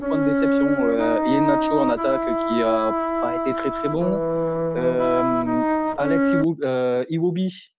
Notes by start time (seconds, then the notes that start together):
0.00 C#4
0.97 D#4
1.96 E4
3.98 E3
4.97 E4
5.45 D#4
5.99 C#4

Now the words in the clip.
points de déception. Euh, il y a Nacho en attaque qui a pas été très très bon. Alex Iwobi,